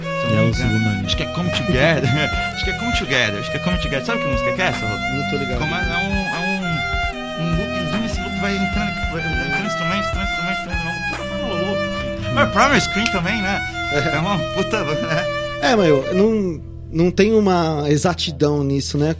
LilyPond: \new Staff \with { instrumentName = "violin" } { \time 4/4 \tempo 4 = 118 cis''4 fis''4 dis''2 | f''4 fis''8 f''8 dis''2 | cis''4 f''2 g''4 | gis''4 f''4 dis''2 |
f''2 g''4 e''4 | f''4 gis''4 d''2 | dis''4 f''4 fis''4 f''4 | dis''4 d''2 c''8 d''16 dis''16 | }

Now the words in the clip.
Yellow engano. Submarine. Acho que é Come Together. acho que é Come Together. Acho que é Come Together. Sabe que música que é essa, Rô? não tô ligado. Como é, é um, é um, um loopingzinho, esse loop vai entrando, vai entrando instrumentos, entrando instrumentos, entrando é uma puta fórmula louca. Assim. Mas Primer Screen também, né? É uma puta. Né? É, mas eu não, não tem uma exatidão nisso, né?